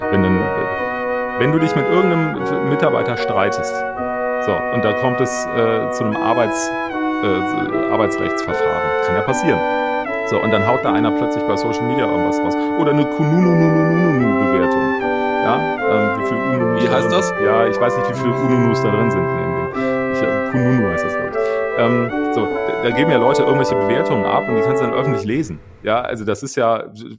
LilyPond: <<
  \new Staff \with { instrumentName = "trumpet" } { \time 4/4 \tempo 4 = 76 dis''2 f''4 fis''4~ | fis''4 dis''2~ dis''8. gis''16~ | gis''8. fis''4 e''4 fis''4 g''16~ | g''8. e''4 fis''2~ fis''16~ |
fis''4 d''4 e''8 a''8 g''4 | f''8 e''8 d''2 c''4~ | c''4 e''4 d''4 e''4 | fis''2 e''2 | }
  \new Staff \with { instrumentName = "horn" } { \time 4/4 ais'4 b'2 ais'4 | cis''4 b'2.~ | b'2~ b'8. c''4 b'16~ | b'8. a'2.~ a'16~ |
a'4 g'2. | c''2 b'4 g'4~ | g'4 c''4 d''16 b'16 d''8 cis''8 b'8 | a'4 b'2 a'8 g'8 | }
  \new Staff \with { instrumentName = "trombone" } { \time 4/4 fis'2 gis'4 cis'4 | fis'2.~ fis'8. e'16~ | e'8. fis'4 g'4 a'4 d'16~ | d'8. e'4 d'2~ d'16~ |
d'2 c'4 d'4 | c'4 a'4 g'8 f'8 e'4~ | e'4 g'2. | fis'8 e'8 d'2 cis'4 | }
  \new Staff \with { instrumentName = "tuba" } { \time 4/4 dis'8 cis'8 b4 gis4 fis4 | ais4 b2~ b8. e'16~ | e'8. dis'4 e'4 a4 b16~ | b8. cis'4 d'2~ d'16~ |
d'4 b4 c'4 b4 | a8 g8 f4 g4 c4~ | c4 c'4 b4 a4 | d'8 cis'8 b8 a8 g4 a4 | }
>>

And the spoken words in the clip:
Wenn dann, wenn du dich mit irgendeinem Mitarbeiter streitest, so, und da kommt es äh, zu einem Arbeits, äh, Arbeitsrechtsverfahren. Kann ja passieren. So, und dann haut da einer plötzlich bei Social Media irgendwas raus. Oder eine Kununununununu-Bewertung. Ja, ähm, wie viele Ununus Wie heißt drin das? Sind. Ja, ich weiß nicht, wie viele Ununus da drin sind in dem Ding. Ich, äh, Kununu heißt das, glaube ich. Ähm, so, da, da geben ja Leute irgendwelche Bewertungen ab und die kannst du dann öffentlich lesen. Ja, also das ist ja,